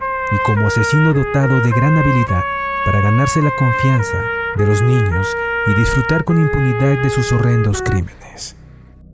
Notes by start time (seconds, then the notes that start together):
0.00 C5
0.56 A#4
1.13 G#4
1.40 A#4
1.70 C5
2.27 C#5
3.42 C5
3.98 A#4
4.57 G#4
5.10 A#4
6.28 G#4
7.73 F#4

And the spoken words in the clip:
y como asesino dotado de gran habilidad para ganarse la confianza de los niños y disfrutar con impunidad de sus horrendos crímenes.